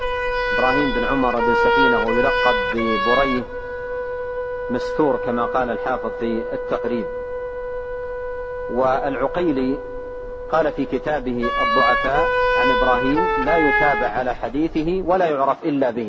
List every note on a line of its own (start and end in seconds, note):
0.00 1.36 B4
1.38 2.06 A#4
2.06 2.75 B4
2.76 3.39 C#5
3.39 11.40 B4
11.41 12.09 C#5
12.13 13.15 B4
13.15 13.46 A4
13.46 14.14 G#4